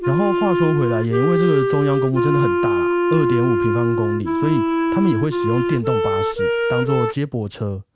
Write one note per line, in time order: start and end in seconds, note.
0.00 1.05 F4
1.09 2.12 G4
2.12 4.22 F4
4.22 5.28 E4
5.28 5.80 F4
5.81 6.34 A4
6.35 6.86 A#4
6.86 7.12 A4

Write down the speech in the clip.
然后话说回来，也因为这个中央公墓真的很大啦，二点五平方公里，所以他们也会使用电动巴士当做接驳车。